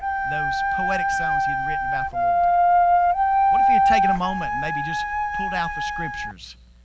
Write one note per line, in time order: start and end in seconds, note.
0.00 2.11 G5
2.12 3.12 F5
3.12 4.17 G5
4.21 6.31 G#5